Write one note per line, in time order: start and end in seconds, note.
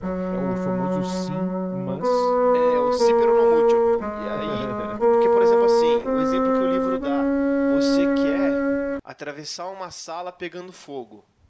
0.02 2.00 F#3
2.00 2.98 B3
2.98 3.98 A#3
4.00 4.99 G#3
4.99 5.99 A#3
6.04 7.00 C4
7.00 9.00 C#4